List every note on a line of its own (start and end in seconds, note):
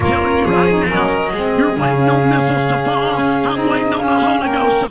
0.00 0.44 A#3
0.00 0.66 F4
0.00 0.44 A#4
0.00 0.89 C#5
0.44 0.89 F3
0.44 0.87 G#4
0.69 0.86 D#4
0.86 1.33 F#3
0.86 1.31 C#4
0.86 1.31 A#4
0.86 1.78 D#5
1.32 1.77 G#3
1.32 1.78 C4
1.32 4.43 G#4
1.77 3.11 C#3
1.77 3.54 C#4
1.77 3.54 F5
3.11 3.55 C#4
3.54 3.99 C4
3.54 3.98 D#4
3.54 3.98 D#5
3.98 4.87 C#4
3.98 4.45 C#4
3.98 4.40 F5
4.40 4.87 A#3
4.40 4.87 A#4
4.40 4.85 G5